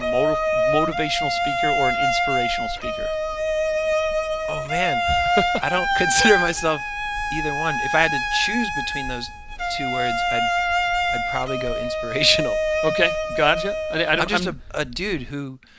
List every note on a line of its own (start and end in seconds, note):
0.00 0.91 D#5
0.91 2.79 F5
2.81 4.68 D#5
4.68 5.61 F5
5.61 6.55 G5
6.55 9.58 G#5
9.58 11.45 F5
11.46 14.28 D#5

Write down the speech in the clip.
motiv- motivational speaker or an inspirational speaker? Oh man, I don't consider myself either one. If I had to choose between those two words, I'd I'd probably go inspirational. Okay, gotcha. I, I I'm just I'm- a, a dude who